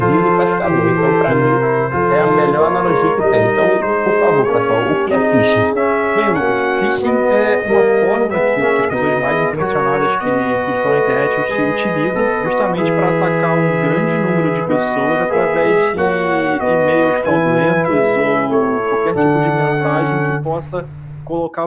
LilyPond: <<
  \new Staff \with { instrumentName = "trumpet" } { \time 4/4 \tempo 4 = 94 c''1 | cis''4 dis''4 c''4 cis''4 | dis''4 e''4 fis''4 dis''4~ | dis''4 e''4 dis''4 cis''4 |
dis''1 | e''2. dis''4 | e''4 fis''4 dis''4 gis''4 | e''4 cis''4 fis''2 | }
  \new Staff \with { instrumentName = "horn" } { \time 4/4 a'4 g'8 a'8 ais'4 a'4 | ais'2 gis'4. g'8 | gis'2 fis'4. gis'8 | ais'4 gis'4 fis'8 gis'8 ais'4 |
b'1~ | b'1~ | b'4 cis''4 b'2~ | b'4 a'2. | }
  \new Staff \with { instrumentName = "trombone" } { \time 4/4 f'4 g'4 f'8 e'8 f'4~ | f'4 dis'2 cis'4 | dis'4 cis'2 b4 | ais4 b8 cis'8 dis'8 e'8 fis'4~ |
fis'2 gis'4 a'8 fis'8 | gis'2. fis'4 | gis'4 fis'2 e'4~ | e'2 d'4 cis'4 | }
  \new Staff \with { instrumentName = "tuba" } { \time 4/4 f4 e4 c4 f4 | ais8 gis8 g4 gis4 ais4 | c'4 cis'4 ais4 b4 | g4 gis8 ais8 b4 fis4 |
b4 a4 gis4 b4 | e2. b4 | ais8 gis8 ais4 b4 e4 | gis4 a4 d2 | }
>>